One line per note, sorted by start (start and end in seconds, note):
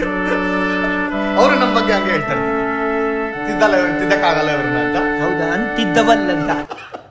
0.00 1.09 F#3
0.00 2.22 D4
0.00 1.09 A4
0.00 1.11 D5
1.09 2.22 G3
1.09 2.20 B4
1.09 3.31 E5
2.21 3.33 A3
2.21 3.33 C#4
2.21 6.65 A4
3.31 5.53 D3
3.31 6.65 D4
3.31 6.65 F#5
5.53 6.64 D4